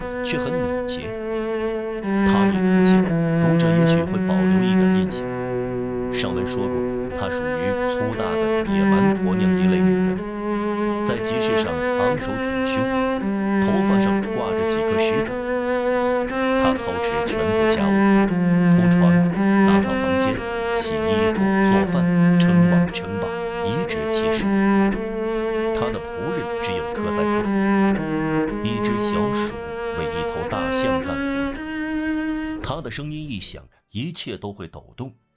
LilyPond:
\new Staff \with { instrumentName = "cello" } { \time 4/4 \tempo 4 = 59 b4 a4 g8 fis8 e4 | fis4 b,2 b4 | a8 g8 fis4 gis4 a8 b8 | c'4 g4 a4 b4 |
c'8 ais8 a8 g8 f4 g8 c'8 | ais8 a8 g8 f4 ais4 a8 | g8 a4 ais4 gis8 g8 dis8 | gis4 ais4 c'8 cis'8 dis'4 | }